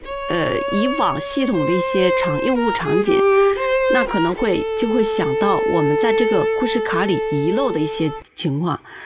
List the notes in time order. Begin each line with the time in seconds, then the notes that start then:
0.04 C#5
1.53 C5
2.55 A#4
2.84 G#4
3.05 G4
3.56 C5
4.06 A#4
4.36 A4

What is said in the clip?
呃，以往系统的一些场用户场景。那可能会就会想到我们在这个故事卡里遗漏的一些情况。